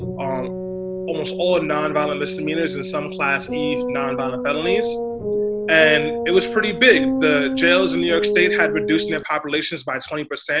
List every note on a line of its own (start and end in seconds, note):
0.00 3.46 F#3
3.48 4.62 B3
4.62 5.19 A#3
5.19 5.76 G#3
5.76 6.90 A#3
6.90 8.06 C4
8.07 9.22 G#3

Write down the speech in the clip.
um, almost all nonviolent misdemeanors and some Class E nonviolent felonies. And it was pretty big. The jails in New York State had reduced their populations by 20%